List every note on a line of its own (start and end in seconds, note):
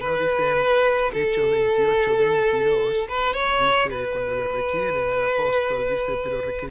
0.00 1.11 B4
1.13 3.07 A4
3.08 3.33 B4
3.33 3.89 C#5
3.90 6.68 B4